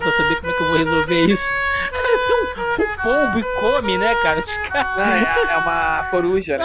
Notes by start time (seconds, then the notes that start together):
0.00 A#4
0.43 B4
0.85 A#4
1.07 B4
1.29 C#5
1.91 B4
2.57 A#4
2.78 G#4
2.97 F#4
3.41 B4
3.82 A#4
4.47 G#4
4.69 F#4